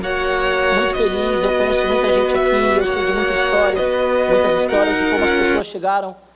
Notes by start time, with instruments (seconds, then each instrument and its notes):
0.00 cello A#3, viola F#4, violin C#5 F#5
0.93 cello B3, violin B4 D#5
2.34 violin E5
2.80 cello A#3, violin C#5 F#5
3.75 cello B3, violin B4 D#5
4.66 cello D#4, violin A#4 F#5
5.15 cello C#4, viola F4